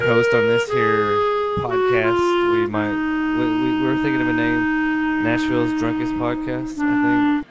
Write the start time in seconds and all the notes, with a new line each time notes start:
0.00 A#4
0.67 G#4
1.68 F#4
2.02 F4
2.70 D#4
6.75 D4